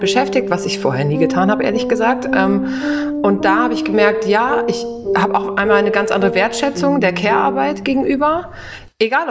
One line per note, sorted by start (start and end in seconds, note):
0.00 1.12 G3
1.13 1.69 C4
1.71 2.26 B3
2.26 2.80 C4
2.80 3.36 D4
3.39 3.94 D#4
3.94 4.47 A3
4.47 5.03 A#3
5.04 5.60 G3
5.64 6.19 A3
6.19 6.74 A#3
6.74 7.27 F3
7.27 7.83 G3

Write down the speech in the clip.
beschäftigt, was ich vorher nie getan habe, ehrlich gesagt. Ähm, und da habe ich gemerkt, ja, ich habe auch einmal eine ganz andere Wertschätzung der Care-Arbeit gegenüber. egal